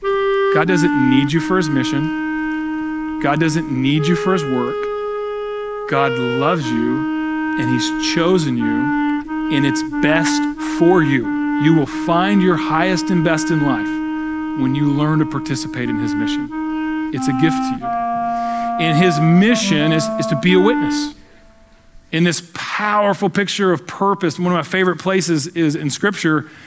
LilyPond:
\new Staff \with { instrumentName = "clarinet" } { \time 4/4 \tempo 4 = 91 g'4 d'4 dis'2~ | dis'2 gis'2~ | gis'4 ais'4 dis'2~ | dis'4 d'4 dis'4 d'4 |
dis'4 d'4 dis'2~ | dis'1 | d'4 dis'4 c'4 ais4~ | ais4. a16 g16 a4 d'4 | }